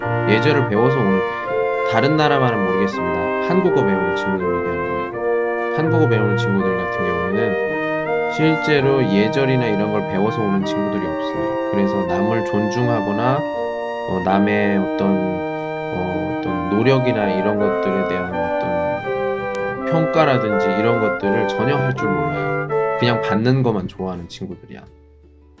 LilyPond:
<<
  \new Staff \with { instrumentName = "trumpet" } { \time 4/4 \tempo 4 = 82 ais'4 d''4 f''4 d''4 | c''4 ais'4 c''4 d''4 | ais'4 d''4 dis''4 f''4 | g''2~ g''8 ais''4.~ |
ais''8 a''4.~ a''16 ais''4~ ais''16 g''8~ | g''1 | fis''4 g''2 e''4 | f''4 g''4 f''4 e''4 | }
  \new Staff \with { instrumentName = "horn" } { \time 4/4 f'4 ais'4 c''4 ais'4 | g'2 f'2~ | f'4 ais'2.~ | ais'2~ ais'8 dis''8 cis''8 c''8~ |
c''4. d''2 ais'8~ | ais'2. dis''4~ | dis''4 d''4 c''8 b'8 c''4~ | c''4 b'4 a'8 b'8 cis''4 | }
  \new Staff \with { instrumentName = "trombone" } { \time 4/4 d'4 f'2. | dis'4 d'4 c'4 ais4~ | ais4 f'4 ais8 dis'4 d'8 | dis'2 f'8 g'4.~ |
g'8 f'2. dis'8~ | dis'2~ dis'8 f'8 dis'8 d'8 | c'4 d'4 g'2 | a'8 c'8 d'8 e'8 f'8 g'8 a'4 | }
  \new Staff \with { instrumentName = "tuba" } { \time 4/4 ais,4 ais4 a4 ais4 | c'4 g4 a4 ais4 | ais,4 ais8 gis8 g8 dis8 ais4 | dis2~ dis8 dis'4 e'8~ |
e'8 f'4 d'4 ais4 dis'8~ | dis'8 dis4. dis'8 d'8 c'8 ais8 | a4 b4 g4 c'8 b8 | a4 g4 d4 a4 | }
>>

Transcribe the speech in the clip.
예절을 배워서 오는 다른 나라만은 모르겠습니다. 한국어 배우는 친구들 얘기하는 거예요. 한국어 배우는 친구들 같은 경우에는 실제로 예절이나 이런 걸 배워서 오는 친구들이 없어요. 그래서 남을 존중하거나 어, 남의 어떤 어, 어떤 노력이나 이런 것들에 대한 어떤 어, 평가라든지 이런 것들을 전혀 할 줄 몰라요. 그냥 받는 것만 좋아하는 친구들이야.